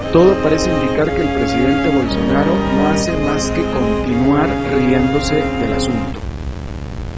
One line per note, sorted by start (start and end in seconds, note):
0.00 1.01 C4
0.00 1.04 D#4
0.00 2.06 G#4
0.00 1.02 D#5
1.01 2.03 C#4
1.01 3.06 C#4
1.01 2.05 F5
2.05 3.06 G3
2.05 3.07 A#4
2.05 4.08 D#5
3.06 4.08 G#3
3.06 4.08 C4
3.06 6.12 G#4
4.09 6.13 C#3
4.09 5.11 C#4
4.09 6.13 F5
5.12 6.13 C4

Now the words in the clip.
todo parece indicar que el presidente Bolsonaro no hace más que continuar riéndose del asunto.